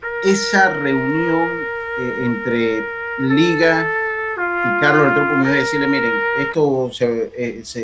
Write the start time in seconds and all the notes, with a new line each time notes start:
0.02 A#4
3.29 A4
4.37 F4
5.43 A#4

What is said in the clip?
esa reunión eh, entre Liga y Carlos del Trompo Muñoz decirle, miren, esto eh,